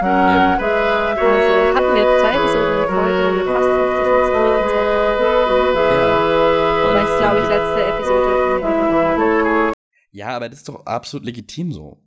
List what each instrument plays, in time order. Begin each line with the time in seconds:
0.00 bassoon F#3, clarinet C#4, oboe A#4, flute F#5
0.58 bassoon G#3, clarinet G#4, oboe B4, flute E5
1.15 bassoon A#3, clarinet F#4, oboe C#5
1.75 bassoon B3, oboe B4, flute D#5
2.32 bassoon E3, clarinet G#4, flute C#5
2.87 bassoon F#3, clarinet F#4, oboe A#4
3.44 bassoon B2, oboe B4, flute D#5
4.02 bassoon B3
4.32 bassoon A3
4.59 bassoon G#3, clarinet G#4
5.16 bassoon B3, clarinet A4
5.46 clarinet F#4
5.72 bassoon E3, clarinet G#4, flute E5
8.00 bassoon B3, clarinet F#4, flute D#5
8.61 bassoon G#3, clarinet E4, flute E5
8.88 bassoon E3
9.15 bassoon A3, oboe A4, flute C#5
9.43 oboe G#4